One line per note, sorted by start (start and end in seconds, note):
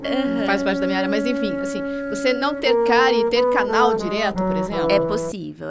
0.00 2.64 C#4
2.64 3.31 A#3
3.34 3.67 B3
3.67 3.98 A3
3.98 4.31 G#3
4.35 4.68 F#3
4.70 5.32 E3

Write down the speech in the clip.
uhum. faz parte da minha área, mas enfim, assim, você não ter cárie e ter canal direto, por exemplo? É possível,